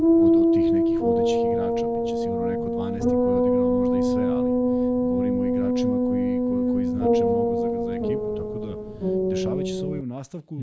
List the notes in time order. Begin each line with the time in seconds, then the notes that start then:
0.00 E4
1.00 A#3
3.00 B3
7.01 A#3
8.00 G#3
9.01 F#3